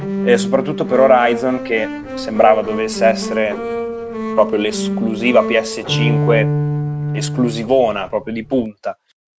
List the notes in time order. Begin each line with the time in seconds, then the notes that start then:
0.00 G3
0.89 A3
1.18 A#3
1.46 C4
1.74 D4
2.04 C4
2.35 A#3
2.66 A3
2.93 G3
3.21 A3
3.54 A#3
4.13 A3
4.70 G3
5.27 A3
5.87 D3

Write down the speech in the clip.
e soprattutto per Horizon che sembrava dovesse essere proprio l'esclusiva PS5 esclusivona, proprio di punta.